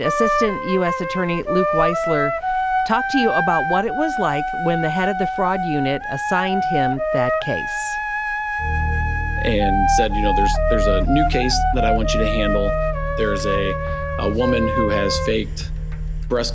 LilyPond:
\new Staff \with { instrumentName = "flute" } { \time 4/4 \tempo 4 = 125 d''4 c''2 d''4 | e''4 fis''4 g''2 | fis''1~ | fis''8 gis''4 fis''4 dis''4 gis''8~ |
gis''1 | g''4 gis''4 dis''4 f''8 fis''16 gis''16 | fis''8 f''8 dis''2 cis''4~ | cis''2 c''2 | }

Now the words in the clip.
assistant u.s attorney luke weisler talked to you about what it was like when the head of the fraud unit assigned him that case and said, you know, there's there's a new case that I want you to handle. There's a a woman who has faked breast